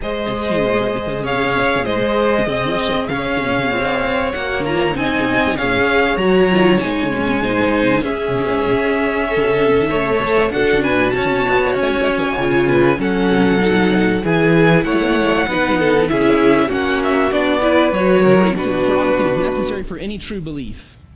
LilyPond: <<
  \new Staff \with { instrumentName = "violin" } { \time 4/4 \tempo 4 = 97 dis''2 f''4 dis''4~ | dis''4 f''2 fis''8 ais''8 | gis''4 f''4 ais''4 gis''4~ | gis''4 e''2.~ |
e''4 fis''8 gis''8 a''4 gis''4~ | gis''4 fis''2 gis''4 | fis''2 e''4 fis''8 e''8 | d''4 cis''4 b'2 | }
  \new Staff \with { instrumentName = "violin" } { \time 4/4 c''2 cis''4 c''4 | dis''4 cis''2. | dis''4 cis''2. | c''4 gis'2 a'4 |
cis''4 a'8 b'8 cis''2~ | cis''8 b'8 a'2 gis'4 | cis''4 b'8 a'8 gis'4 fis'4~ | fis'8 b'4 ais'8 fis'2 | }
  \new Staff \with { instrumentName = "viola" } { \time 4/4 gis'1~ | gis'2. fis'8 f'8 | dis'4 gis'4 fis'8 f'8 dis'8 cis'8 | dis'4 cis'2. |
a'4 fis'2. | f'4 cis'4 dis'4 e'4~ | e'4 dis'4 e'4 cis'4 | d'8 e'8 fis'8. e'16 d'2 | }
  \new Staff \with { instrumentName = "cello" } { \time 4/4 gis2 cis'4 gis4 | c'4 cis'4 c'4 ais4 | c'4 cis'4 fis4 gis4~ | gis4 cis'2. |
a4 d'4 cis'8 b8 cis'4 | cis4 fis2 e4 | a4 b4 cis'4 ais4 | b4 fis4 b,2 | }
>>